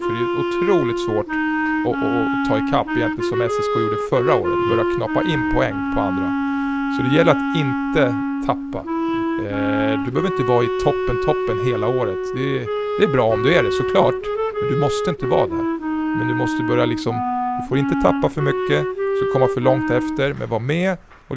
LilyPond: \new Staff \with { instrumentName = "clarinet" } { \time 4/4 \tempo 4 = 95 f'2 dis'4 cis'4~ | cis'8 dis'8 f'16 fis'16 gis'4 fis'8 f'4 | dis'4 cis'2.~ | cis'2 e'4 cis'4 |
fis'1 | gis'4 fis'4. gis'16 a'16 gis'4 | fis'8 e'8 dis'2 b4 | cis'4 fis'4 g'4 dis'4 | }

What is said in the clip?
För det är otroligt svårt att, att, att ta ikapp egentligen som SSK gjorde förra året. Mm. Börja knappa in poäng på andra. Så det gäller att inte tappa. Eh, du behöver inte vara i toppen, toppen hela året. Det är, det är bra om du är det såklart. Men du måste inte vara där. Men du måste börja liksom, du får inte tappa för mycket, så komma för långt efter, men vara med och,